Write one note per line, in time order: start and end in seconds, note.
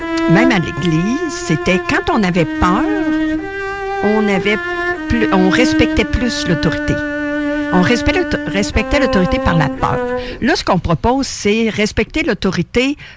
0.00 0.51 E4
0.51 2.33 F4
2.34 3.38 D#4
3.38 4.42 G4
4.43 4.95 F4
4.95 5.99 D#4
5.99 8.72 D4
8.72 9.77 C4
9.79 10.31 B3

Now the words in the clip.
même à l'église, c'était quand on avait peur, on avait plus, on respectait plus l'autorité. On respectait l'autorité par la peur. Là, ce qu'on propose, c'est respecter l'autorité